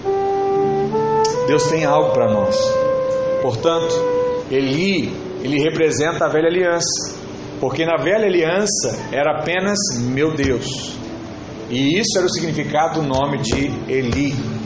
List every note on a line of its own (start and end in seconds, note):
0.03 0.90 G4
0.90 1.33 A4
1.33 1.77 B4
1.78 3.57 C5
3.60 4.45 B4
4.45 11.84 G4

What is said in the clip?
Deus tem algo para nós. Portanto, Eli, ele representa a velha aliança. Porque na velha aliança era apenas meu Deus. E isso era o significado do nome de Eli.